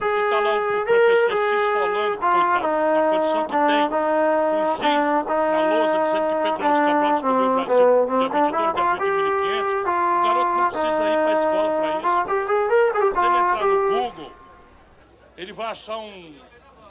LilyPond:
\new Staff \with { instrumentName = "trombone" } { \time 4/4 \tempo 4 = 137 gis'2 ais'4 gis'4~ | gis'4 f'4 dis'2 | d'4 dis'2 d'4 | dis'2. d'4~ |
d'8 c'4 b4 c'8 d'8 e'8 | f'8 g'2 f'4.~ | f'8 dis'2. f'8 | g'8 gis'8 ais'8 gis'16 g'16 f'4 g'4 | }